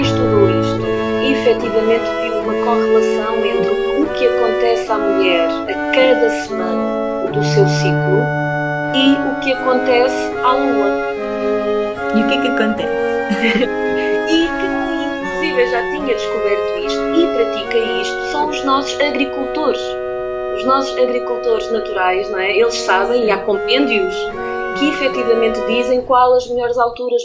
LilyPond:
<<
  \new Staff \with { instrumentName = "clarinet" } { \time 4/4 \tempo 4 = 74 a'4 cis''4 e''4 cis''4~ | cis''4 d''4 e''4 fis''4 | e''4 fis''2.~ | fis''8. f''4 dis''4 f''4 g''16~ |
g''8. gis''2 a''4 dis''16~ | dis''8. e''4 fis''4 dis''4~ dis''16~ | dis''1~ | dis''4 f''4 fis''4 dis''4 | }
  \new Staff \with { instrumentName = "viola" } { \time 4/4 e'4 a'4 b'4 a'4 | cis''4 b'4 a'2~ | a'2.~ a'8. gis'16~ | gis'2.~ gis'8. ais'16~ |
ais'8. gis'4 cis''2 c''16~ | c''8. cis''2 b'4~ b'16~ | b'1~ | b'2 cis''4. b'8 | }
  \new Staff \with { instrumentName = "horn" } { \time 4/4 cis'4 e'2~ e'8 fis'8 | g'4 fis'4 e'4 d'4 | cis'4 d'2~ d'8. dis'16~ | dis'8. cis'4 gis4 cis'4~ cis'16~ |
cis'8. dis'4 e'4 fis'4 gis'16~ | gis'4.~ gis'16 fis'2~ fis'16~ | fis'1~ | fis'4 gis'4 fis'2 | }
  \new Staff \with { instrumentName = "double bass" } { \time 4/4 a,4 a4 gis4 a4 | ais4 b4 cis'4 d'4 | a4 d2 cis'8. c'16~ | c'8. cis'4 c'4 cis'4 ais16~ |
ais8. c'4 cis'4 fis4 gis16~ | gis8. cis'4 ais4 b4~ b16~ | b1 | ais4 gis4 ais8 fis8 b4 | }
>>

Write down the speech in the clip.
estudou isto efetivamente viu uma correlação entre o que acontece à mulher a cada semana do seu ciclo e o que acontece à lua. E o que é que acontece? e quem, inclusive, já tinha descoberto isto e pratica isto são os nossos agricultores. Os nossos agricultores naturais, não é? Eles sabem, Sim. e há compêndios que efetivamente dizem qual as melhores alturas